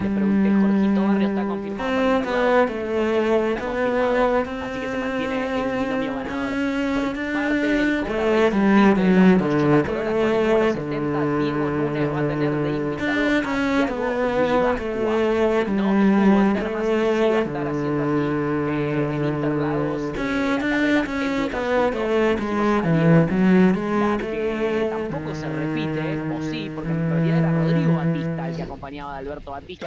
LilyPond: \new Staff \with { instrumentName = "cello" } { \time 4/4 \tempo 4 = 67 g2 c'8 b8 a4 | b4 c'2 cis'4 | d'4 a8 g8 fis8 d8 a4 | d2~ d8 d'8 cis'8 b8~ |
b8 a4 g4 a4 d8~ | d2~ d8 cis'8 d'8 cis'8 | b8 a8 gis8 e8 fis8 gis8 a4 | dis2 e2 | }